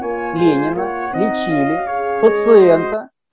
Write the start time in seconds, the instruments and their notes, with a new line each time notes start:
0.00 tuba A#3, horn F4, trumpet C#5, flute G#5
0.37 tuba G#3, trumpet C5
0.74 tuba A#3, trumpet C#5
0.80 flute F#5
1.11 tuba C4, horn D#4, trumpet D#5
1.48 tuba C#4, horn F4, flute F5
1.67 horn F#4
1.86 horn G#4, trumpet C#5
2.21 tuba G#3, flute D#5
2.59 horn F#4, trumpet C5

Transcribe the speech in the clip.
Ленина лечили пациента